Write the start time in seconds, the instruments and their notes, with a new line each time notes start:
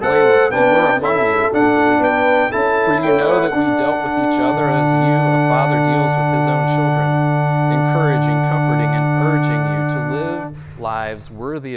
0.00 tuba A3, trombone A4, horn C5, trumpet F#5
0.50 tuba B3, trombone D4, horn B4, trumpet G5
0.98 tuba C#4, trombone E4, horn A4, trumpet E5
1.52 trombone D4, tuba D4, trumpet F#5
1.99 tuba B3, horn B4, trumpet G5
2.50 tuba C#4, trombone E4, horn A4, trumpet A5
3.02 tuba A3, horn C#5, trumpet G5
3.27 trumpet F#5
3.50 tuba D4, trombone D4, horn A4
4.50 tuba D3